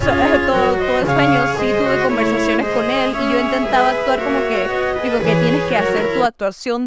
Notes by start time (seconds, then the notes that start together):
0.00 C#4 F4 G#4 C#5
0.51 F#3 F#4 A#4
0.78 C5 D#5
1.03 C#3 G#4 C#5 F5
1.56 G#3 C5 D#5
1.84 F#4
2.09 A3 E4 C#5
2.59 G#3 G#4 C5 D#5
3.11 C#4 C#5 E5
3.67 G#3 B4
4.16 A#3 F#4 C#5
4.67 B3 D#5
4.94 G#4 B4
5.07 A4
5.20 E3 G#4 C#5
5.70 F#3 F#4 A#4
5.99 E4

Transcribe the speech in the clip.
todo, todo el sueño, sí tuve conversaciones con él y yo intentaba actuar como que, digo, que tienes que hacer tu actuación